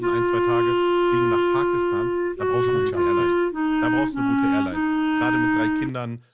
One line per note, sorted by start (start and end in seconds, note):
0.00 2.35 F4
2.36 2.93 F#4
2.93 3.51 F4
3.51 4.10 D#4
4.11 4.70 C#4
4.71 5.88 D#4